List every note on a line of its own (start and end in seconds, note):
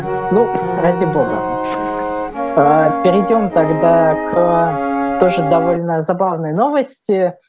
0.00 0.58 F#3
0.00 1.18 F#4
0.00 1.15 A#4
0.00 2.31 F#5
0.60 1.15 F3
1.15 1.73 F#3
1.15 2.30 C5
1.21 2.29 D#4
1.78 2.34 G#3
2.29 3.49 A#3
2.29 3.44 C#4
2.29 3.50 F5
2.35 3.47 C#5
3.47 4.63 C4
3.47 4.61 D#4
3.47 5.20 G#4
3.47 4.62 D#5
4.61 5.76 C#4
4.61 5.77 C#4
4.61 5.77 F5
5.21 5.77 G4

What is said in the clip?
ну, ради бога. А, перейдем тогда к тоже довольно забавной новости.